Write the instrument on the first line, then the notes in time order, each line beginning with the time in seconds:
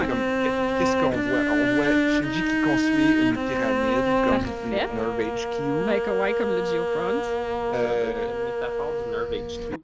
cello
0.00 C4
1.14 D4
2.23 D#4
3.34 C4
4.43 A#3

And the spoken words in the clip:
C'est comme, qu'est- qu'est-ce qu'on voit? On voit Shinji qui construit une pyramide comme Parfait. le Nerve HQ. Ben, ouais, comme le Geofront. C'est Euh, ça, une métaphore du Nerve HQ,